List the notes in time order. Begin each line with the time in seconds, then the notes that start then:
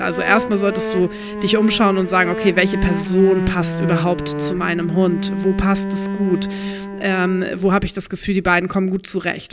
0.00 B3
0.52 A3
1.02 G#3
2.03 A3
2.53 G3
3.05 F#3
3.57 E3
4.05 D3
4.58 G3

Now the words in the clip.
Also erstmal solltest du dich umschauen und sagen, okay, welche Person passt überhaupt zu meinem Hund? Wo passt es gut? Ähm, wo habe ich das Gefühl, die beiden kommen gut zurecht?